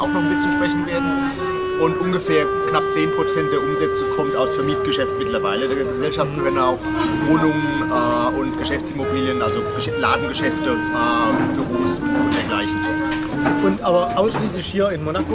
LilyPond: \new Staff \with { instrumentName = "clarinet" } { \time 4/4 \tempo 4 = 135 d'2 cis'4 fis'4~ | fis'4 g'2.~ | g'1~ | g'2~ g'16 f'4 dis'8.~ |
dis'1~ | dis'16 gis'2 ais'4 dis'8.~ | dis'2~ dis'16 f'8. d'4 | dis'2 d'4 ais4 | }